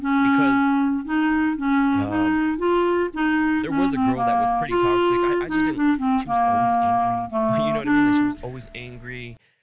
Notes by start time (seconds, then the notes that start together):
0.00 C#4
1.04 D#4
1.57 C#4
2.07 D#4
2.58 F4
3.13 D#4
3.66 C#4
3.92 C4
4.15 A#3
4.68 F4
5.46 D#4
5.74 D4
5.97 C4
6.26 A#3
7.29 A3
7.82 D4